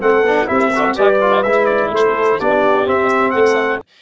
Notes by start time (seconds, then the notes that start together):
0.00 A3 C4 A4 F#5
0.22 B3 D4
0.46 C4 E4 G4 E5
0.74 F#4 A4
0.95 G3 G4 B4 D5
1.20 F4
1.42 G#3 E4 E5
1.65 D5
1.91 A3 A4 C5
2.39 B3 D4 G4 D5
2.85 C4 E5
3.30 A3 A4 F#5